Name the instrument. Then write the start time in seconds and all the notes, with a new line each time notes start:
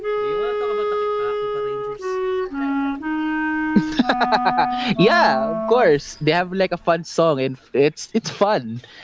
clarinet
0.00 G#4
1.99 F#4
2.49 C#4
2.98 D#4
3.98 B3
4.94 A3